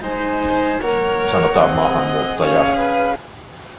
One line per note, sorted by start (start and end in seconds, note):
0.00 0.79 G#3
0.00 0.79 D#4
0.00 0.80 C5
0.00 0.81 G#5
0.80 1.58 A#3
0.80 1.60 A#4
0.80 1.59 C#5
0.80 2.38 F#5
1.58 2.37 C4
1.58 3.16 G#4
1.58 2.39 D#5
2.38 3.16 C#4
2.38 2.75 C#5
2.38 3.16 F5
2.75 3.15 B4